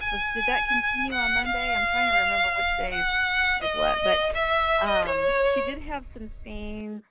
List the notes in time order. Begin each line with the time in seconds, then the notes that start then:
0.00 G#5
1.11 F#5
1.44 F5
2.91 F#5
3.60 D#5
4.34 E5
4.86 D#5
5.06 C#5